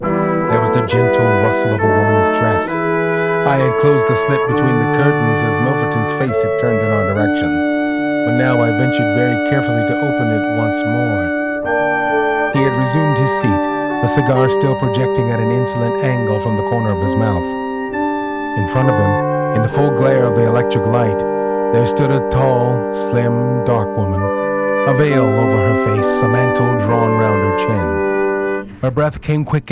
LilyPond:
<<
  \new Staff \with { instrumentName = "trumpet" } { \time 4/4 \tempo 4 = 67 e'4 b'4 a'4 b'4 | cis''4 d''2 e''4 | fis''1~ | fis''4 g''4 ais''4 a''4 |
ais''1 | a''4. g''2~ g''8~ | g''2. d''4 | e''4 d''4 c''4 b'4 | }
  \new Staff \with { instrumentName = "horn" } { \time 4/4 b4 e'4 dis'4 gis'4 | a'2. cis''4 | d''1~ | d''1~ |
d''1~ | d''4 c''4 ais'2~ | ais'2. b'4 | g'2 a'4 g'4 | }
  \new Staff \with { instrumentName = "trombone" } { \time 4/4 g8 a8 b4 a4 e'4~ | e'4 fis'2 a'4~ | a'1~ | a'4 d'4 g'4. fis'8 |
g'1~ | g'4 fis'4 d'2~ | d'1 | c'4 d'2. | }
  \new Staff \with { instrumentName = "tuba" } { \time 4/4 e8 fis8 g4 fis4 e4 | a4 d2 a4 | d'1~ | d'4 ais8 a8 g4 d'4 |
g2. c'4 | d'4 d4 g2~ | g1 | c'4 b4 fis4 g4 | }
>>